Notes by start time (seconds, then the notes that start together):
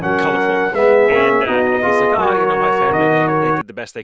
0.00 F#3 C#4 A#4 F#5
0.72 G#3 B3 G#4 E5
1.09 A#3 C#4
1.46 B3 D#4 F#4 D#5
1.82 F4 G#4
2.16 F#3 F#4 A#4 C#5
2.90 D#3 D#5
3.28 C#5